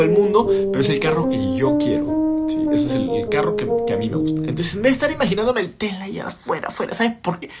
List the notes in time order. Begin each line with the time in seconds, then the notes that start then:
0.00 G#3
0.44 G3
0.82 G#3
1.03 A#3
1.21 C4
1.64 D4
2.07 D#4
2.65 D4
2.88 C4
3.07 A#3
3.26 G#3
3.67 A#3
4.10 D#3